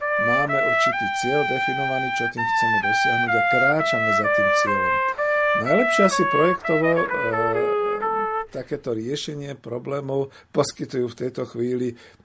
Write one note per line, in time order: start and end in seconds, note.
0.00 0.47 D5
0.48 0.92 E5
0.92 2.34 G5
2.36 2.83 A5
2.83 3.27 G5
3.27 3.75 F5
3.78 4.23 E5
4.23 4.67 D5
4.67 5.14 C5
5.17 5.65 D5
5.65 6.10 E5
6.10 6.57 C#5
6.63 6.82 E5
6.82 6.94 D#5
6.95 7.07 C#5
7.09 7.32 B4
7.32 7.54 A4
7.54 8.00 G#4
8.00 8.48 A4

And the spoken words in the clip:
máme určitý cieľ definovaný, čo tým chceme dosiahnuť a kráčame za tým cieľom. Najlepšie asi projektovo e, takéto riešenie problémov poskytujú v tejto chvíli,